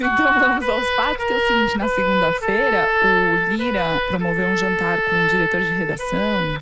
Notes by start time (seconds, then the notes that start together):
0.01 F#4
0.61 B4
1.18 A#4
1.81 B4
2.41 A4
3.58 B4
4.20 A4
5.98 B4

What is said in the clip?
então vamos aos fatos, que é o seguinte: na segunda-feira, o Lira promoveu um jantar com diretores de redação e